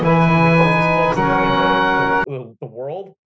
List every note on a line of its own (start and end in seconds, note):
0.00 1.11 E3
0.00 0.57 E4
0.00 1.14 B4
0.00 1.15 G#5
0.62 1.16 D#4
1.14 2.24 F#3
1.14 2.24 C#4
1.14 2.24 A#4
1.14 2.24 F#5